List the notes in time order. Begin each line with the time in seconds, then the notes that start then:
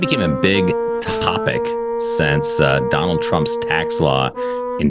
0.00 C4
0.52 A#3
1.03 A3
1.51 A#3
4.34 B3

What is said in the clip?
became a big topic since uh, Donald Trump's tax law in